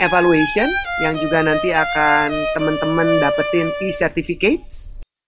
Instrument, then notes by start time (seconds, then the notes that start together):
violin
0.00 G#5
0.57 G5
0.84 F5
1.14 D#5
1.74 F5
2.28 D#5
2.58 D5